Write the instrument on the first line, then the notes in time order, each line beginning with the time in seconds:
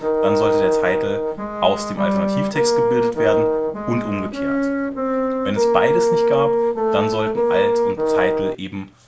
bassoon
0.00 D#3
1.37 G#3
1.95 G3
2.53 A#3
3.14 D#3
3.73 G#3
4.31 C#4
4.95 C4
5.55 A#3
6.74 A3
7.34 A#3
7.96 D#3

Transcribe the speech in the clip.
dann sollte der Titel aus dem Alternativtext gebildet werden und umgekehrt. Wenn es beides nicht gab, dann sollten Alt und Titel eben